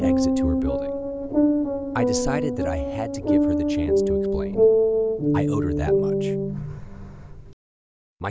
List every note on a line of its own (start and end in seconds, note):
0.00 0.64 C4
0.64 1.29 C#4
1.33 1.64 D4
1.64 1.96 C#4
1.96 2.57 B3
2.57 3.22 C#4
3.25 3.86 D4
3.86 4.51 G3
4.55 5.19 A3
5.19 5.84 D3
5.85 6.51 G3